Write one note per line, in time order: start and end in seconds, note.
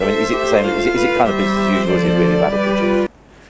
0.00 1.24 A3
0.00 0.30 A4
0.00 0.93 C5
0.00 0.61 E5
0.30 0.61 G4
0.62 1.24 F4
0.62 1.24 F5
0.93 1.24 B4
1.24 1.85 G3
1.24 1.86 G4
1.24 2.48 C5
1.24 1.86 E5
1.85 2.44 F3
1.85 2.48 A4
1.85 3.07 D5
2.44 3.06 G3
2.50 2.80 G4
2.50 3.07 B4
2.80 3.07 F4